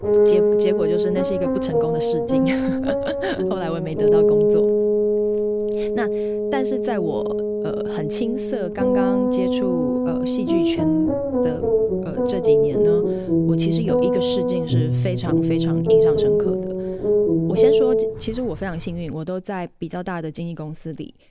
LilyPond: \new Staff \with { instrumentName = "tuba" } { \time 4/4 \tempo 4 = 106 gis2 cis'8 c'8 ais4 | c'4 cis'4 fis4 gis4~ | gis1~ | gis2.~ gis8 b8~ |
b2~ b8 e'8 dis'8 cis'8 | b8 a8 fis8 b8 a8 gis8 fis8 e8~ | e8 b4. b,4 e4 | a8 gis8 fis4 gis8 e8 a4 | }